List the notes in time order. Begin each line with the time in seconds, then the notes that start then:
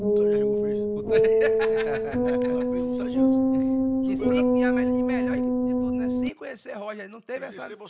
0.00 G#3
1.07 A3
2.12 B3
3.14 C4
4.22 B3